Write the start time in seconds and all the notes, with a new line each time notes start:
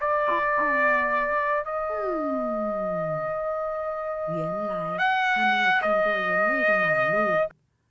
0.00 D5
1.64 D#5
4.98 F#5
5.81 D#5